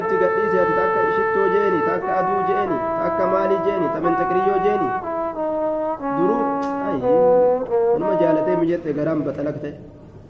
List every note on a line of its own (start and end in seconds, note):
0.00 2.00 A4
2.01 2.66 F#4
2.66 4.00 E4
4.03 5.02 F#4
5.02 5.34 E4
5.34 5.98 D#4
5.98 6.98 C#4
6.99 7.65 B3
7.66 7.99 A#3
7.99 8.66 D#4